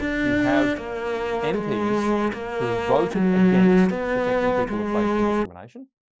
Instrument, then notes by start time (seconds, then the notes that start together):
cello
0.00 D4
0.77 A#3
1.54 G#3
2.32 A#3
3.14 F#3
3.89 B3
4.68 G#3